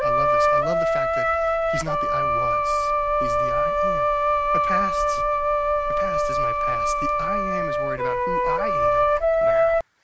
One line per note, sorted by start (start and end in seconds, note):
0.00 0.61 D5
0.62 1.84 E5
1.85 7.97 D5
7.97 8.58 B4
8.58 9.19 D5
9.20 9.81 E5